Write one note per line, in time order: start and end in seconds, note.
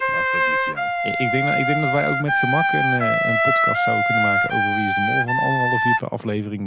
0.00 0.75 C5
0.76 2.26 F5
2.26 3.00 G5
3.00 3.74 E5
3.74 4.49 F5
4.50 5.25 G5
5.27 5.99 A5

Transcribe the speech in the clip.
Laat het op Nicky jou. Ik denk, dat, ik denk dat wij ook met gemak een, een podcast zouden kunnen maken over Wie is de Mol van anderhalf uur per aflevering.